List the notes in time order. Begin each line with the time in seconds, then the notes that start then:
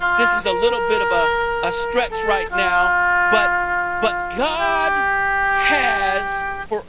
0.00 F4
0.44 A#4
2.10 A4
2.50 F4
4.58 G4